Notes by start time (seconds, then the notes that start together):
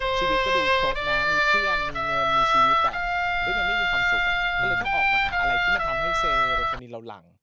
0.00 C5
0.95 D5
1.94 E5
2.92 F5
4.84 G5
5.31 F5
5.78 E5